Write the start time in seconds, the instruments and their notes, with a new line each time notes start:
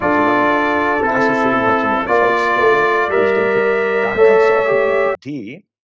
0.00 tuba D4, trombone F4, horn A4, trumpet D5
1.01 tuba C4, trombone E4, trumpet A4
2.06 tuba A#3, trombone F4, trumpet D5, horn D5
2.58 tuba A3
3.08 tuba G3, trombone A#4, trumpet E5
4.13 tuba A3, trombone A4, horn C#5
4.66 trombone G4